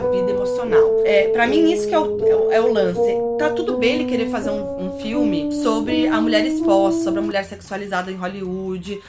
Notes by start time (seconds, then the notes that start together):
0.00 B3
0.69 A3
1.45 G#3
2.20 A3
2.95 A#3
3.67 B3
4.41 C#4
5.12 D4
5.87 D#4
6.59 E4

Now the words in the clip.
vida emocional. É, para mim, isso que é o, é é o lance tá tudo bem ele querer fazer um, um, filme sobre a mulher exposta, sobre a mulher sexualizada em Hollywood,